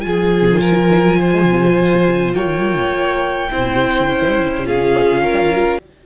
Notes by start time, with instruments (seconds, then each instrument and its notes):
0.00 cello F3, viola F4, violin G#5
0.06 violin G#4
0.60 violin A#4
1.19 violin C5
2.33 cello A#3, violin C#5 G5
3.50 cello C4, viola E4, violin C5
4.07 cello C#4
4.65 viola F4, violin G#4 F5
5.22 violin A#4